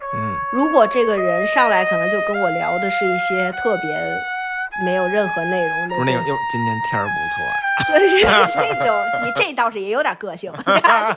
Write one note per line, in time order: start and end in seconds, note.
0.00 1.17 C#5
1.17 2.34 D#5
2.34 3.51 F5
3.52 4.70 F#5
4.71 5.88 G#5
5.89 7.05 A#5
7.05 7.61 G#5
7.61 8.20 G5
8.21 9.37 F5